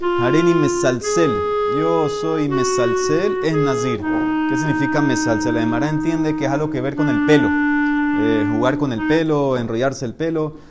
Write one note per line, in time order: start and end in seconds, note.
0.00 1.00 F4
1.01 2.48 G#4
2.48 3.47 F#4
3.49 3.98 G#4
3.98 6.94 D#4
6.94 8.93 D4
8.95 9.20 D#4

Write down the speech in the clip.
Hareni Mesalsel, yo soy Mesalsel, es Nazir. ¿Qué significa Mesalsel? La Emara entiende que es algo que ver con el pelo. Eh, jugar con el pelo, enrollarse el pelo.